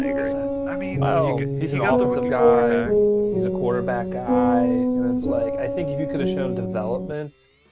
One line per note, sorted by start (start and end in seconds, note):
0.00 0.94 C#4
0.94 1.89 C#3
1.89 2.36 B3
2.37 2.84 A#3
2.84 3.32 G#3
3.32 4.27 F#3
4.27 5.22 B3
5.25 6.18 C#4
6.18 7.13 F#3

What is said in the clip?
I agree. I- I mean, Well, you, he's you an got offensive guy. He's a quarterback guy, and it's like I think if you could have shown development